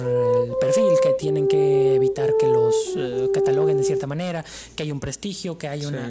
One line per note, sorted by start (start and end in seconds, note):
0.00 0.48 B4
0.48 1.20 C5
1.21 2.15 G4
2.15 2.86 A4
2.86 3.10 F#4
3.11 4.06 G4